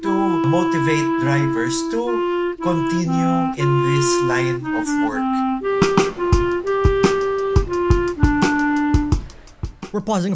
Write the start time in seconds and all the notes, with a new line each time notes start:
0.00 E4
2.03 F4
2.58 E4
3.04 C4
3.57 F4
4.60 D#4
4.84 D4
5.10 C4
5.61 G4
6.16 F4
6.63 G4
7.66 F4
8.15 D4